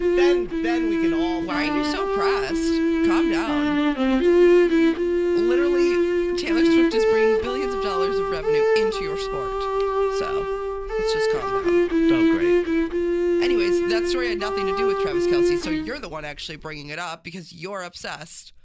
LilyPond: \new Staff \with { instrumentName = "viola" } { \time 4/4 \tempo 4 = 121 f'4 e'2 d'4 | g'4 e'2 d'4 | c'8 f'4 e'8 f'2~ | f'4 e'4 a'4 g'4~ |
g'4 a'4 g'2~ | g'2 a'4 g'8 f'8 | e'4 f'8 e'8 f'2~ | f'4 g'4. f'4 dis'8 | }